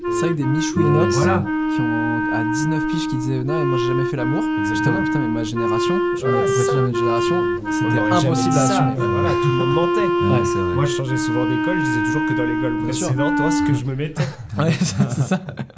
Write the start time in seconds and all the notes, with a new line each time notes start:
0.00 F4
0.38 D#4
0.72 F4
1.40 D#4
3.45 F4
4.14 D#4
5.52 F4
6.20 G4
6.90 F4
7.61 D#4
8.27 C4
8.96 F4
11.04 D#4
13.12 D4